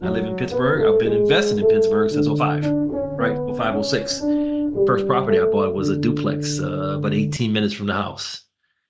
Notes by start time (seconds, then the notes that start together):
0.01 F#3
0.51 B3
0.78 A3
1.05 G#3
1.60 A3
2.11 D3
2.62 D4
2.92 C#4
3.18 B3
3.69 C#4
4.20 D4
4.75 G3
5.27 A3
5.77 D3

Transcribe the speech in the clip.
I live in Pittsburgh. I've been investing in Pittsburgh since 05, right? 05, 06. First property I bought was a duplex, uh, about 18 minutes from the house.